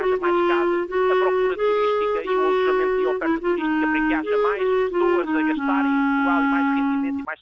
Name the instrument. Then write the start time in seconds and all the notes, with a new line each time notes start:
clarinet
0.00 F#4
0.20 F4
0.87 F#4
1.55 G#4
2.23 F#4
3.21 E4
3.41 F4
3.57 D#4
4.23 G#4
4.56 F#4
4.90 F4
5.23 D#4
5.56 C#4